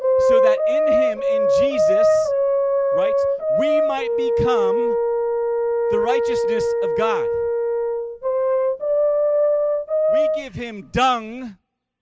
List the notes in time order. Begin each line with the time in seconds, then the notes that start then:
0.00 C5
0.56 D#5
1.15 C#5
1.70 D#5
2.25 C#5
3.39 D#5
3.97 A#4
8.21 C5
8.79 D5
9.88 D#5